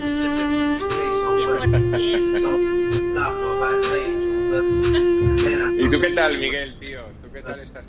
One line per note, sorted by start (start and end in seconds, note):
0.00 0.79 D4
0.79 1.60 G4
1.62 3.24 F4
3.25 4.04 G4
4.04 6.47 F4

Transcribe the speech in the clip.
100%. ¿Y tú qué tal, Miguel, tío? ¿Tú qué tal estás?